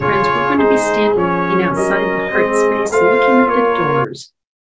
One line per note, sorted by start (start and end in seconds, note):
0.00 0.57 C#3
0.00 0.58 F4
0.00 1.73 G#4
0.00 0.57 C#5
0.57 1.15 G#3
0.57 1.16 D#4
0.57 1.16 C5
1.15 1.73 F3
1.15 2.30 C#4
1.15 1.75 C#5
1.73 2.33 F#3
1.73 2.31 A#4
1.73 2.91 D#5
2.30 2.90 G#3
2.30 2.88 C4
2.30 2.92 G#4
2.90 3.47 A3
2.90 4.05 F4
2.90 3.50 C5
2.90 3.49 F5
3.47 4.05 A#3
3.47 4.05 A#4
3.47 4.05 C#5